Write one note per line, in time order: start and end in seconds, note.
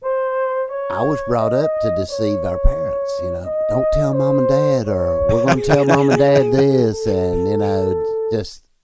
0.02 0.68 C5
0.68 1.37 C#5
1.38 2.07 D#5
2.08 3.44 C#5
3.44 4.12 D#5
4.12 4.81 C5
4.83 5.52 C#5
5.52 6.90 G#4
6.90 8.45 A4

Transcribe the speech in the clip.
I was brought up to deceive our parents. You know, don't tell mom and dad, or we're going to tell mom and dad this, and you know, just